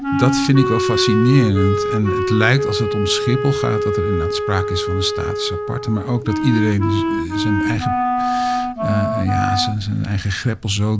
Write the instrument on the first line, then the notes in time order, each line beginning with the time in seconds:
clarinet
0.00 C#4
0.52 F#4
1.51 G#4
2.02 F#4
2.51 G#4
6.24 D#4
6.77 E4
7.27 D#4
7.77 B3
8.75 A3
9.24 B3